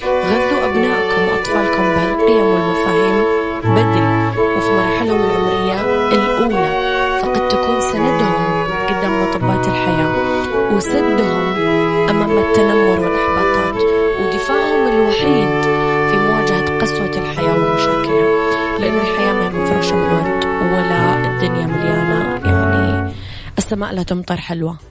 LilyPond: <<
  \new Staff \with { instrumentName = "oboe" } { \time 4/4 \tempo 4 = 83 d''2. cis''4~ | cis''4 a'4 cis''4 dis''4 | e''4 fis''4 dis''4 cis''4~ | cis''4 b'2 e''4~ |
e''4 cis''4 d''4 cis''4~ | cis''4 d''2. | e''4 cis''4 d''4 cis''8 b'8 | a'2 gis'4 fis'4 | }
  \new Staff \with { instrumentName = "violin" } { \time 4/4 b'4 a'4 b'4 a'4~ | a'4 e'4 a'2 | b'4 cis''4 b'2 | ais'4 fis'2 e'8 fis'8 |
gis'4 a'4 b'4 a'4~ | a'1 | b'4 a'2 gis'4 | fis'2 f'4 cis'4 | }
  \new Staff \with { instrumentName = "saxophone" } { \time 4/4 fis'2 e'2~ | e'4 cis'4 e'4 fis'4 | b4 fis'2 gis'4 | fis'8 e'8 dis'4. cis'8 b4 |
e'2.~ e'8 fis'8 | g'4 fis'2. | e'2 a8 b8 cis'4~ | cis'4 d'8 b8 gis8 a16 b16 a4 | }
  \new Staff \with { instrumentName = "tuba" } { \time 4/4 b4 fis4 gis4 a4~ | a4 a,4 a4 gis8 fis8 | gis4 ais4 b4 e4 | fis4 b,4 b8 a8 gis4 |
e4 a4. g8 a4~ | a4 d2. | gis4 a4 fis4 f4 | fis4 b,4 cis4 fis,4 | }
>>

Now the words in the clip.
غذوا أبنائكم وأطفالكم بهالقيم والمفاهيم بدري وفي مراحلهم العمرية الأولى فقد تكون سندهم قدام مطبات الحياة وسدهم أمام التنمر والإحباطات ودفاعهم الوحيد في مواجهة قسوة الحياة ومشاكلها. لأنه الحياة ما هي مفروشة بالورد ولا الدنيا مليانة يعني السماء لا تمطر حلوة.